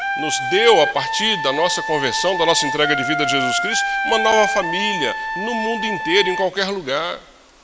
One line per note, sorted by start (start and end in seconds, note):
0.00 0.92 G5
0.95 2.80 A5
2.82 3.70 F5
3.70 4.62 G5
4.62 6.46 A5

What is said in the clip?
nos deu, a partir da nossa conversão, da nossa entrega de vida a Jesus Cristo, uma nova família, no mundo inteiro, em qualquer lugar.